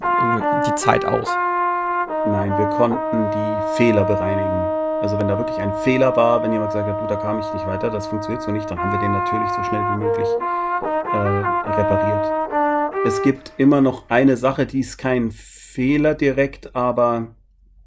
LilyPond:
\new Staff \with { instrumentName = "trombone" } { \time 4/4 \tempo 4 = 144 f'4 d'4 g'4 f'4~ | f'4 dis'4 d'4 dis'4~ | dis'1~ | dis'1~ |
dis'1~ | dis'4 f'2. | ais4 f'4 dis'8 f'8 g'8 f'8 | dis'2 d'4 g'4 | }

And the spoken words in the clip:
die Zeit aus? Nein, wir konnten die Fehler bereinigen. Also wenn da wirklich ein Fehler war, wenn jemand gesagt hat, du, da kam ich nicht weiter, das funktioniert so nicht, dann haben wir den natürlich so schnell wie möglich äh, repariert. Es gibt immer noch eine Sache, die ist kein Fehler direkt, aber